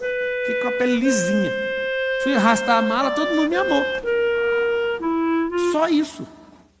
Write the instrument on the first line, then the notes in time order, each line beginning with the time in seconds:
clarinet
0.00 B4
1.01 C5
2.98 D5
3.50 C5
4.03 A#4
5.00 E4
5.49 F4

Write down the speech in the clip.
Fiquei com a pele lisinha. Fui arrastar a mala, todo mundo me amou. Só isso.